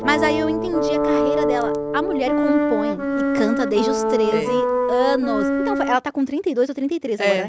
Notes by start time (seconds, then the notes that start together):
0.00 A2
0.71 D3
2.25 D4
2.96 C#4
3.75 A3
4.43 B3
5.21 C#4